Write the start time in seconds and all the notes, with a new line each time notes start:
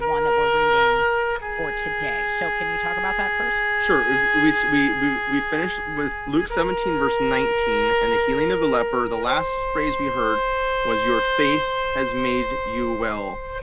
0.00 A#4
1.41 G#4
6.50 A#4
9.27 C5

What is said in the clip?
one that we're reading for today. So can you talk about that first? Sure. If we we we we finished with Luke 17 verse 19 and the healing of the leper. The last phrase we heard was your faith has made you well,